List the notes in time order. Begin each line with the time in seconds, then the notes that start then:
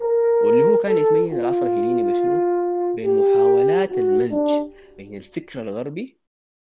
0.00 A#4
0.87 A4
1.31 F4
3.02 G4
3.90 F#4
4.30 D4